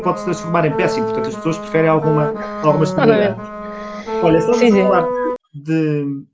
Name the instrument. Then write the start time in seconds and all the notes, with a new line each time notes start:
bassoon
0.00 G#3
0.68 A3
1.31 G#3
2.00 A3
2.33 G#3
2.67 F#3
3.36 G#3
4.05 A3
4.70 B3